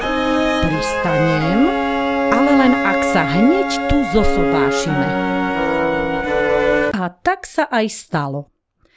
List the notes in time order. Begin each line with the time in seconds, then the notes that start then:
0.00 C4 D#4 D#5 G#5
0.71 G#3 G#4 C5
1.07 F#5
1.41 C#4 C#5 F5
4.15 C#3 C#4 G#4
4.86 F#3 A#4 F#5
5.53 E3
6.23 D3 D4 B4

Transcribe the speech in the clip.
Pristanem, ale len ak sa hneď tu zosobášime. A tak sa aj stalo.